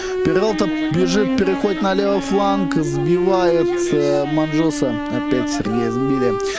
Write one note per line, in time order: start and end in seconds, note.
0.00 0.47 F#4
0.47 0.94 D#4
0.94 1.41 C4
1.41 1.63 C#4
1.63 1.87 D#4
1.89 2.82 C#4
2.82 4.22 F4
4.23 4.69 D#4
4.69 5.62 D4
5.63 6.56 G4